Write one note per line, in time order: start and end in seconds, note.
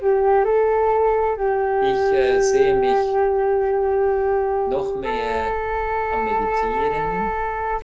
0.00 0.44 G4
0.44 1.36 A4
1.36 5.03 G4
5.03 7.80 A4